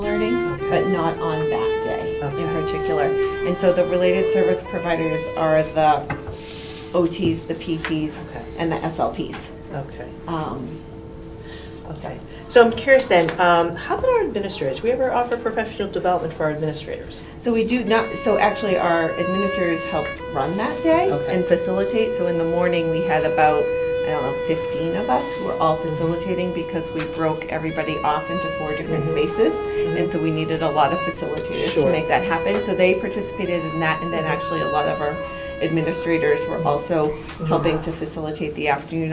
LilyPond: \new Staff \with { instrumentName = "violin" } { \time 4/4 \tempo 4 = 52 f'8 g'8 a'4 g'4. a'8 | b'4 a'2.~ | a'1~ | a'2.~ a'8 cis''8~ |
cis''4. b'2~ b'8~ | b'1 | cis''4 gis'4. cis''8 b'4~ | b'4 cis''2 b'4 | }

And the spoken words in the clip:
learning, Okay. but not on that day in Okay. particular. And so the related service providers are the OTs, the PTs, Okay. and the SLPs. okay, Um, okay. So I'm curious then, um, how about our administrators? We ever offer professional development for our administrators? So we do not, so actually our administrators helped run that day Okay. and facilitate. So in the morning, we had about I don't know, fifteen of us who were all facilitating because we broke everybody off into four different Mhm. spaces. Mhm. And so we needed a lot of facilitators to Sure. make that happen. So they participated in that, and then Mhm. actually a lot of our administrators were mm-hmm. also Mhm. helping to facilitate the afternoon.